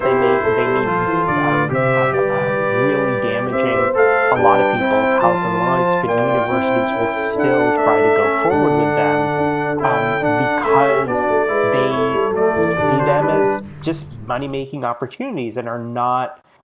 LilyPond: <<
  \new Staff \with { instrumentName = "trumpet" } { \time 4/4 \tempo 4 = 141 c''2. d''4 | e''4 d''2.~ | d''16 e''4 f''4 g''4.~ g''16~ | g''16 a''2 g''4.~ g''16~ |
g''4~ g''16 fis''4 e''4.~ e''16 | fis''2. g''4 | fis''4 e''4 d''2 | cis''4 d''4. c''8 b'4 | }
  \new Staff \with { instrumentName = "horn" } { \time 4/4 g'4 a'2~ a'8 b'8 | c''4 b'2.~ | b'16 c''2 b'4 c''8.~ | c''8. ais'8 c''4 d''4 c''8.~ |
c''16 ais'8 a'2.~ a'16~ | a'1~ | a'4. g'8 fis'4 b'4 | a'2 g'8 fis'8 g'4 | }
  \new Staff \with { instrumentName = "trombone" } { \time 4/4 e'2 f'2 | g'1~ | g'4~ g'16 a'4 d'4 e'8.~ | e'16 f'2. e'8.~ |
e'4.~ e'16 d'4. cis'8. | d'2. e'4 | d'4 cis'4 d'4 e'4~ | e'4 a4 d'2 | }
  \new Staff \with { instrumentName = "tuba" } { \time 4/4 c'8 ais8 a8 g8 f8 e8 d4 | c4 g2.~ | g16 c'8 b8 a4 g4 c'8.~ | c'16 f2 ais4 c'8.~ |
c'16 cis'4 d'4 a4.~ a16 | d2 d'4 cis'4 | d'4 a4 b8 a8 gis4 | a8 g8 fis8 e8 d4 g4 | }
>>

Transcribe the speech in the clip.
They may they may be um, uh, uh, really damaging a lot of people's health and lives, but universities will still try to go forward with them um, because they see them as just money making opportunities and are not